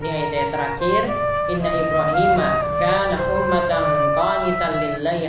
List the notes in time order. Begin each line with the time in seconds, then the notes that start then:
0.01 A#4
0.79 C5
1.06 D5
1.60 D#5
2.13 F5
2.37 D#5
2.61 D5
3.17 C5
3.70 D5
4.20 E5